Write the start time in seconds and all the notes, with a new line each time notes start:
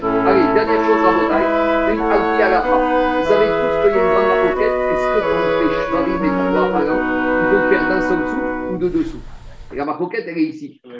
0.00 A2 C#4 E4 A4
0.62 A3 E4 A4 C#5
1.28 G#3 B4 E5
1.95 A3 C#5 F#5
2.61 B3 D#4 B4
3.22 E3 G#4 E5
3.91 A#3 F#4 C#5
4.53 B3 B4 D#5
5.20 E3 G#4 C#5
5.86 C#3 E4
6.18 F#3 C#4 A#4
6.52 F#4 B4
6.70 E4
6.85 B2 D#4 F#4